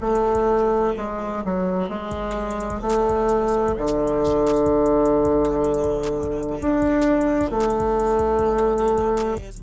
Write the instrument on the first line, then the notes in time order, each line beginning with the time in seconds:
bassoon
0.00 A3
0.96 G#3
1.44 F#3
1.89 G#3
2.81 A3
3.77 D3
6.61 D4
7.50 A3